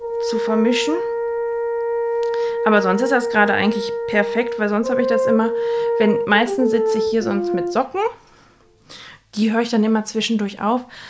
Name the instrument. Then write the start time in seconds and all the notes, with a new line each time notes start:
horn
0.00 A#4
4.82 C5
5.40 A#4
6.30 A4
6.46 G4
6.58 A4
7.19 F4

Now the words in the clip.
zu vermischen. Aber sonst ist das gerade eigentlich perfekt, weil sonst habe ich das immer, wenn meistens sitze ich hier sonst mit Socken. Die höre ich dann immer zwischendurch auf,